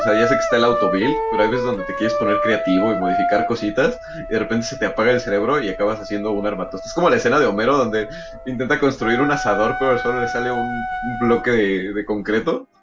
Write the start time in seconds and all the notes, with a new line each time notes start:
0.00 E5
0.49 D5
1.01 A4
1.51 B4
1.77 C#5
2.02 D5
2.50 E5
3.00 F5
3.50 E5
8.99 F#5